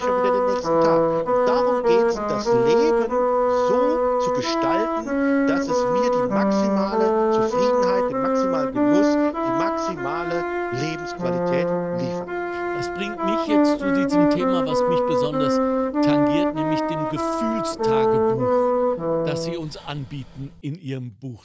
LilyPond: \new Staff \with { instrumentName = "bassoon" } { \time 4/4 \tempo 4 = 98 b4 e4 b4 ais8 gis8 | ais4 b2~ b16 e'8.~ | e'16 cis'4 b4 g4 a8.~ | a16 b4 c'4 d'4 e'8.~ |
e'16 f'2 f4.~ f16 | f'4. e'8 d'8 cis'8 d'8 c'8 | b4 c'4 d'4 dis'4 | e'4 a4 b4 e4 | }